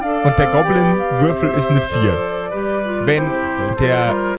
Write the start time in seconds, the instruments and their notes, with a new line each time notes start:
0.00 bassoon D4, clarinet A4, oboe D5, flute F5
0.34 bassoon C4
0.62 bassoon B3, clarinet G4, flute G5
0.98 flute F5
1.25 bassoon C4, oboe C5, flute E5
1.89 bassoon F3, clarinet A4, flute D5
2.50 bassoon G3, clarinet G4, oboe B4
2.84 clarinet F4
3.13 bassoon C3, clarinet E4, oboe G4, flute C5
3.76 bassoon F3, clarinet F4, oboe A4
4.05 bassoon G3, oboe A#4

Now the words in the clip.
und der Goblin-Würfel ist eine 4. Wenn Okay. der